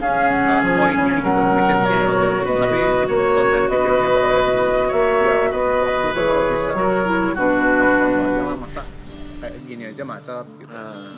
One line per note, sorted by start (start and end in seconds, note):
0.00 0.62 C#4
0.00 1.85 C#4
0.00 1.22 G#4
0.00 0.30 F5
0.30 0.61 F#5
0.61 0.93 F3
0.61 1.23 G#5
0.95 1.23 C#3
1.22 2.45 F#3
1.22 2.44 A#4
1.22 1.84 F#5
1.84 6.15 F#4
1.84 2.45 C#5
2.44 3.06 B3
2.44 3.06 B4
2.44 3.07 D#5
3.07 3.69 A#3
3.07 3.68 C#5
3.68 4.91 B3
3.68 4.87 B4
3.68 4.91 D#5
4.87 5.52 A#3
4.87 5.49 C#5
4.87 5.52 E5
5.51 6.13 B3
5.51 6.73 B4
5.51 6.13 D#5
6.14 6.73 E3
6.14 6.74 G#4
6.14 7.36 C#5
6.73 7.35 F#3
6.73 7.05 F#4
6.73 7.34 A#4
7.05 7.35 E4
7.34 8.59 B2
7.34 8.59 D4
7.34 8.56 F#4
7.34 8.60 B4